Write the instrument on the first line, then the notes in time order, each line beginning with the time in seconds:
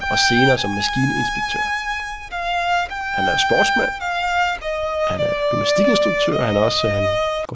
violin
0.00 G5
0.57 G#5
2.30 F5
2.90 G5
4.00 F5
4.61 D#5
5.17 D5
6.31 D#5